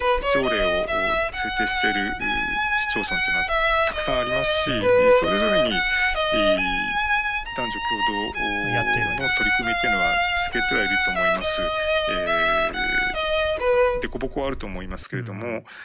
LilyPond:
\new Staff \with { instrumentName = "violin" } { \time 4/4 \tempo 4 = 137 b'8 cis''8 dis''4 e''4 fis''4~ | fis''4 gis''2 fis''4 | e''4 dis''2 b'4 | dis''4 fis''4 dis''4 gis''4~ |
gis''4 ais''2 gis''4~ | gis''4 fis''4 f''2 | fis''4. e''8 dis''2 | e''4 fis''4 dis''4 b'4 | }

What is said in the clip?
条例を制定している市町村っていうのはたくさんありますし、うん、それぞれに、男女共同の取り組みっていうのは続けてはいると思います。えー、でこぼこはあると思いますけれども、うん